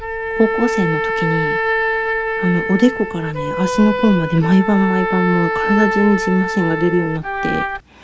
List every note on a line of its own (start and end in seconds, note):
0.00 3.33 A4
3.34 4.41 B4
4.41 7.19 A4
7.23 7.78 G4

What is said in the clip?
高校生の時に、あの、おでこからね、足の甲まで毎晩毎晩もう体中にジンマシンが出るようになって、